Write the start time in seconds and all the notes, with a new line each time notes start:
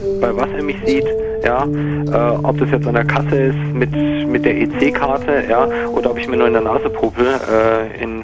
0.00 G3
0.81 A3
1.58 D3
3.92 D4
4.73 B3
5.52 A#3
6.30 A3